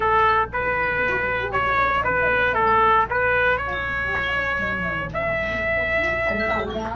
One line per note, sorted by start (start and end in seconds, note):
0.00 0.49 A4
0.52 1.52 B4
1.52 2.03 C#5
2.04 2.54 B4
2.54 3.05 A4
3.09 3.57 B4
3.57 5.11 C#5
5.13 6.65 E5